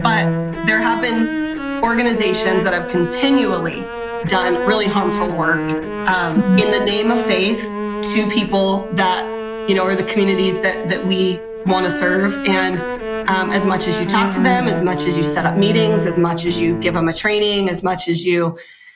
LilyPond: \new Staff \with { instrumentName = "cello" } { \time 4/4 \tempo 4 = 113 e4 e'4 dis'4 cis'8 b8 | a4 b2 ais4 | b4 gis4 dis4 gis8 ais8 | b4 a4 gis2 |
a1~ | a2 d'4 cis'4 | b8 a8 gis4 a8 g8 fis8 e8 | d4 e2 a,4 | }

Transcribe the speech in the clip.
But there have been organizations that have continually done really harmful work um, mm-hmm. in the name of faith to people that you know are the communities that that we want to serve and um, as much as you talk to them as much as you set up meetings as much as you give them a training as much as you